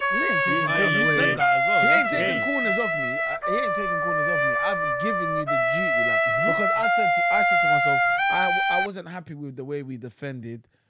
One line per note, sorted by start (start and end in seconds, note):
0.00 0.67 C#5
0.67 1.35 D5
1.38 2.04 F5
2.04 3.40 E5
3.42 5.46 D5
5.46 6.82 E5
6.82 8.18 F5
8.18 8.86 G5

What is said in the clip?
he ain't taking corners. you away. said that as well. He ain't taking yeah. corners off me. I, he ain't taking corners off me. I've given you the duty, like because I said to, I said to myself, I I wasn't happy with the way we defended